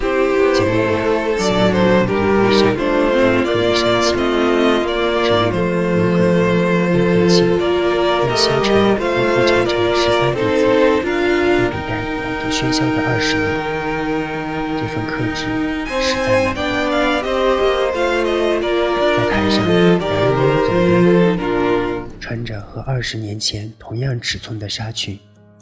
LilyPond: <<
  \new Staff \with { instrumentName = "violin" } { \time 4/4 \tempo 4 = 87 c''2 d''8 c''8 ais'4 | c''4 d''4 dis''4 d''4 | c''2. d''4 | dis''4 f''4 d''4 c''4 |
f''4 g''2.~ | g''2. gis''4 | g''8 f''8 dis''4 f''8 dis''8 d''4 | dis''4 d''8 c''4. ais'4 | }
  \new Staff \with { instrumentName = "violin" } { \time 4/4 g'4 a'2 g'4 | f'1~ | f'2 a'4 ais'4~ | ais'4 c''4 ais'4 a'4 |
ais'1~ | ais'2. c''4 | d''4 c''2 ais'4~ | ais'8 a'8 ais'4. a'8 f'4 | }
  \new Staff \with { instrumentName = "viola" } { \time 4/4 e'2 d'4. dis'8 | d'8 c'8 ais4 c'4 ais4 | a2 f'2 | g'4 f'2 dis'4 |
f'4 dis'2.~ | dis'1 | d'4 g'4 f'2 | dis'8 f'8 g'4 f'8. dis'16 d'4 | }
  \new Staff \with { instrumentName = "cello" } { \time 4/4 c'8 b8 a4 fis4 g4 | a4 ais4 a4 ais4 | f2. ais4 | a8 g8 a4 ais4 c'4 |
d'4 dis'2 dis4~ | dis2 dis'4 c'4 | b4 c'8 ais8 a4 ais8 d'8 | g8 f8 dis4 f4 ais,4 | }
>>